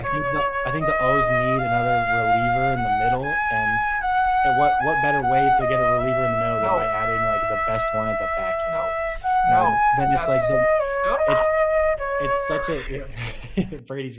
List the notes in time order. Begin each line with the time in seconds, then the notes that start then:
0.02 C#5
0.80 D#5
1.57 F5
2.76 F#5
3.22 G#5
4.01 F#5
4.80 G#5
5.21 F#5
5.60 D#5
5.98 E5
9.21 F#5
9.60 G#5
9.98 F#5
10.23 E5
10.41 D#5
10.79 C#5
11.17 D#5
11.97 C#5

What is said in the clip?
I think the I think the O's need another reliever in the middle, and and what what better way to get a reliever in the middle than No. by adding like the best one at the back end? No, Um, no, then it's like the, no, it's it's such a Brady's